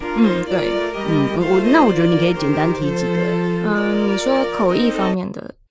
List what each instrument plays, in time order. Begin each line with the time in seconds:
0.00 cello A#3, viola D4, violin F4 A#4
0.21 viola D#4, violin C5
0.45 viola F4, violin A#4 D5
0.71 cello A3
0.92 cello G3, viola G4, violin D#5
1.39 cello A3, viola F4, violin C5 F5
1.63 violin D#5
1.86 cello A#3, violin D5
2.14 violin A#4
2.34 cello D#3, viola G4, violin C5
2.80 cello F3, viola F4, violin A4
3.74 cello A#3, violin A#4 D5
4.67 cello C4, viola D#4, violin D#5
4.92 violin A4